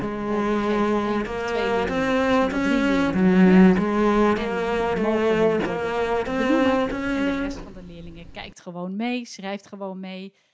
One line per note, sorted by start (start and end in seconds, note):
0.00 1.25 G#3
1.25 1.87 A#3
1.88 2.50 C4
2.51 3.13 C#4
3.13 3.76 F#3
3.78 4.37 G#3
4.37 4.97 A#3
4.97 5.59 A3
5.65 6.26 A#3
6.26 6.88 C4
6.90 7.53 C#4